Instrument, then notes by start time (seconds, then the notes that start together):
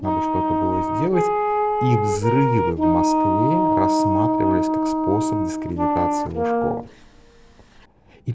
saxophone
0.00 D#4
1.10 G#4
2.20 A#4
2.73 D#4
5.73 D4
6.31 A#3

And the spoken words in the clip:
надо что-то было сделать. И взрывы в Москве рассматривались как способ дискредитации Лужкова. И,